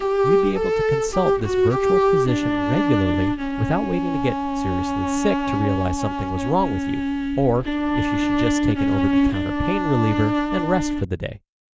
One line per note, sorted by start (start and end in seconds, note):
0.00 0.55 G4
0.55 1.12 A4
1.12 1.40 G4
1.44 1.71 F#4
1.71 2.26 G4
2.26 3.37 D4
3.37 7.62 C#4
7.65 8.75 D4
8.75 9.32 C#4
9.32 11.02 D4